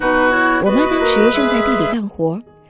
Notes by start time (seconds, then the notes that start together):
0.00 B2 D#4 F#4 B4
0.30 E4 C#5
0.65 B3 F#4 B4 D#5
0.99 A#3
1.32 G#3 G#4 E5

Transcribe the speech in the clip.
我妈当时正在地里干活，